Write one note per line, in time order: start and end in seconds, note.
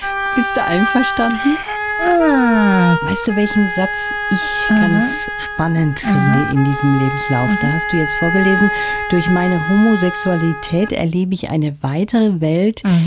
0.00 1.64 G4
1.66 2.19 G#4
2.19 3.27 A#4
3.27 6.00 G#4
6.02 6.55 G4
6.55 10.91 G#4